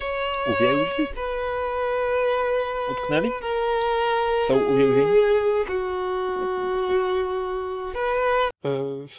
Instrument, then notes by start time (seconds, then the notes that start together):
violin
0.00 C#5
1.16 B4
3.41 A#4
4.52 G#4
5.68 F#4
7.94 B4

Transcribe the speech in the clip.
Uwięźli? Utknęli? Są uwięzieni? E,